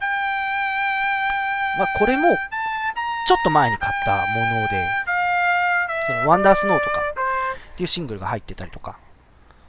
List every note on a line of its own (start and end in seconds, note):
0.00 2.51 G5
2.51 2.93 A5
2.95 3.79 A#5
3.80 5.06 G5
5.06 5.87 F5
5.87 6.29 E5
6.31 7.15 D5
7.16 7.58 C5